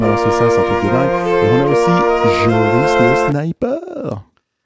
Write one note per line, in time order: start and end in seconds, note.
0.00 0.84 A#3
0.00 3.31 F4
0.00 1.23 A#4
0.00 0.82 D5
0.84 1.67 F3
0.84 1.68 C5
1.23 1.65 A4
1.66 2.50 A#3
1.66 2.47 A#4
1.66 2.08 D5
2.08 2.49 D#5
2.47 3.32 A3
2.47 3.31 C5
2.47 3.32 F5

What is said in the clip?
a lancé ça, c'est un truc de dingue. Et on a aussi Joris le sniper.